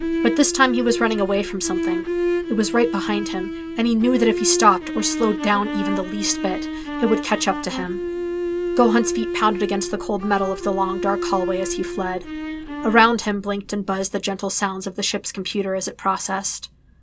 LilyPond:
\new Staff \with { instrumentName = "viola" } { \time 4/4 \tempo 4 = 147 e'4 f'2. | e'4 f'4 e'2~ | e'4.~ e'16 f'2 dis'16~ | dis'4~ dis'16 d'16 c'16 d'4 dis'4~ dis'16~ |
dis'8. d'4 dis'8 d'8 c'8 f'8.~ | f'1~ | f'4 g'4 f'2~ | f'2 dis'4 d'4 | }